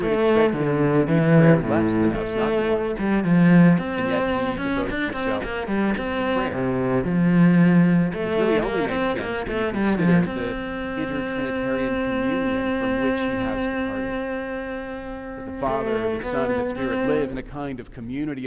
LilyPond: \new Staff \with { instrumentName = "cello" } { \time 4/4 \tempo 4 = 111 a4 d4 e4 a,4 | a4. g8 f4 c'4~ | c'8 cis'8 d'8 c'8 ais8 g8 c'4 | c4 f2 a4 |
ais8 c'8 ais8 a8 g8 f8 c'4~ | c'1~ | c'1~ | c'4 a4 b4 c'4 | }